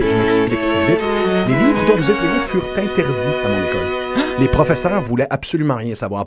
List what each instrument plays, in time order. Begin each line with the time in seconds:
0.00 cello A2, viola C#4, violin E4 A4
0.48 cello A3, viola E4, violin A4 C#5
0.99 cello G#3, viola F#4, violin D#5
1.24 cello F#3
1.46 cello G#3, viola E4, violin B4 E5
1.73 viola D#4, violin G#5
1.97 cello A#3, viola C#4, violin C#5 F#5
2.46 cello B3, viola F#4, violin B4 D#5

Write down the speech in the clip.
Et je m'explique vite. Les livres dont vous êtes les héros furent interdits à mon école. Les professeurs voulaient absolument rien savoir.